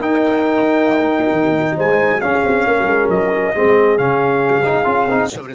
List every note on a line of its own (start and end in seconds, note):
0.00 1.32 D#4
0.00 2.21 D#4
0.00 1.75 A#4
0.00 1.78 G5
1.32 1.76 D#3
1.75 2.21 G#3
1.75 2.20 C5
1.75 2.20 G#5
2.20 2.43 C#4
2.20 3.54 C#4
2.20 2.66 G#4
2.20 3.08 F5
2.43 2.65 C4
2.66 2.86 A#3
2.66 3.54 A#4
2.86 3.08 G#3
3.09 3.53 F#3
3.09 3.97 D#5
3.54 3.98 G#3
3.54 3.98 C4
3.54 5.30 G#4
3.97 4.86 C#3
3.97 4.64 C#4
3.97 5.30 F5
4.64 4.84 D#4
4.84 5.08 C#4
4.84 5.06 F4
5.08 5.30 C4
5.08 5.30 D#4